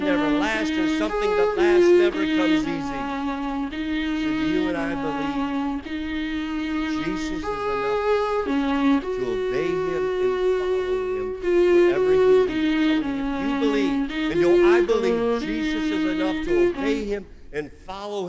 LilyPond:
\new Staff \with { instrumentName = "viola" } { \time 4/4 \tempo 4 = 113 d'4 dis'4 gis'4 f'4 | dis'4 cis'2 dis'4~ | dis'4 cis'2 dis'4~ | dis'2 gis'2 |
cis'4 fis'2.~ | fis'4. f'4 fis'4 dis'8~ | dis'8 cis'2 dis'8 f'4 | ais4 dis'2 f'8 cis'8 | }